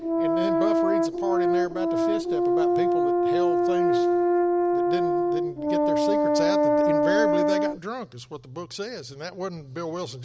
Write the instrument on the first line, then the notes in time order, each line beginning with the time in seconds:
horn
0.00 E4
1.13 F4
1.69 E4
2.23 F4
5.56 D4